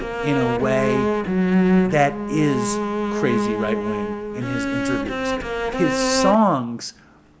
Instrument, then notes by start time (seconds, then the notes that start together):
cello
0.00 A#3
0.60 G#3
1.26 F#3
1.89 G#3
4.42 C#4
5.08 C4
5.41 A#3
5.72 C4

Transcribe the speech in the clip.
in a way that is crazy right wing in his interviews. His songs